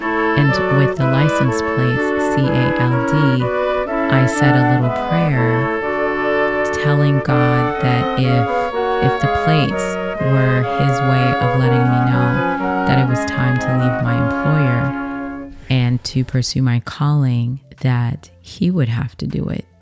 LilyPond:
<<
  \new Staff \with { instrumentName = "flute" } { \time 4/4 \tempo 4 = 124 cis''4 d''4 e''8 d''8 cis''4 | a'4 b'4 cis''4 d''4 | e''4 fis''4 e''8 d''8 cis''4 | d''2. fis''4~ |
fis''4 f''4 fis''4 f''4 | dis''2 f''2 | fis''4 gis''4 fis''4 dis''8 cis''8 | dis''4 cis''2. | }
  \new Staff \with { instrumentName = "oboe" } { \time 4/4 a'2 b'4 a'4~ | a'4 gis'4 ais'4 b'4 | a'2 b'4 a'4~ | a'2. d''4 |
dis''4 cis''2.~ | cis''4 c''4 cis''2~ | cis''4 b'4 ais'4 gis'4~ | gis'8 fis'8 f'2. | }
  \new Staff \with { instrumentName = "clarinet" } { \time 4/4 e'4 fis'4 e'2 | fis'4 e'2 fis'4 | e'4 d'4 b4 e'4 | fis'2. a'4~ |
a'4 gis'4 fis'4 gis'4 | ais'4 gis'2. | cis'1 | c'4 cis'2. | }
  \new Staff \with { instrumentName = "bassoon" } { \time 4/4 a4 fis4 gis4 a4 | d'2 cis'4 b4 | cis'4 d'4 gis4 a4 | d2. d'4 |
cis'8 c'8 cis'8 b8 ais4 gis4 | fis4 gis4 cis4 cis'8 b8 | ais8 gis8 fis8 f8 fis4 gis4 | gis,4 cis2. | }
>>